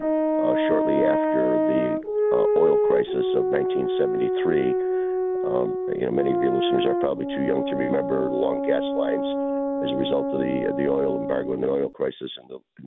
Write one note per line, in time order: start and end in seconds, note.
0.00 2.03 D#4
2.03 3.05 G#4
3.07 6.10 F#4
6.10 7.11 F4
7.11 11.93 C#4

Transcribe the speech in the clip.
uh, shortly after the uh, oil crisis of 1973. Um, you know, many of your listeners are probably too young to remember long gas lines as a result of the the oil embargo and the oil crisis in the, in